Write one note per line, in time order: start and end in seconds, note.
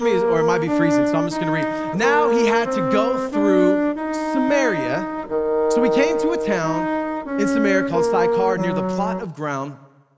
0.00 0.66 A#3
0.66 1.30 D4
1.30 1.96 D#4
1.99 2.64 A#3
2.64 3.30 C4
3.31 3.95 D4
3.95 5.27 D#4
5.29 6.61 D#3
6.61 7.25 D#4
7.25 7.91 C#4
7.92 8.55 A#3
8.55 9.21 F#3